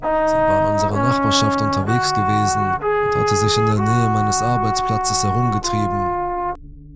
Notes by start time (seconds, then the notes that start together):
0.03 D#4
0.93 C#4
1.86 F#4
2.81 G#4
3.76 F#4
5.62 F4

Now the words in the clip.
Sie war in unserer Nachbarschaft unterwegs gewesen und hatte sich in der Nähe meines Arbeitsplatzes herumgetrieben.